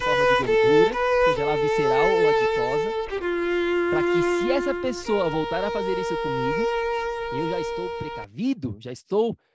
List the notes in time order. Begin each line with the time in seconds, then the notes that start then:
0.00 B4
0.46 A4
0.92 B4
1.36 A4
3.10 G4
3.21 F4
5.04 A#4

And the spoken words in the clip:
forma de gordura, seja lá visceral ou adiposa, para que se essa pessoa voltar a fazer isso comigo, eu já estou precavido, já estou